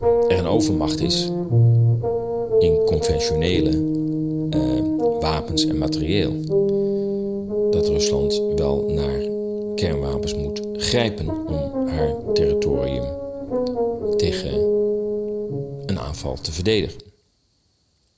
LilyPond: \new Staff \with { instrumentName = "tuba" } { \time 4/4 \tempo 4 = 120 ais4 dis4 f4 ais,4 | ais4 a4 ais4 dis4~ | dis4 dis'4 ais4 dis4~ | dis4 g2 gis4~ |
gis1~ | gis2~ gis8 dis'8 cis'8 c'8 | ais8 gis4 cis'4. b8 ais8 | gis8 fis8 gis2 cis4 | }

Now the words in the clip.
er een overmacht is in conventionele uh, wapens en materieel dat Rusland wel naar kernwapens moet grijpen om haar territorium tegen een aanval te verdedigen.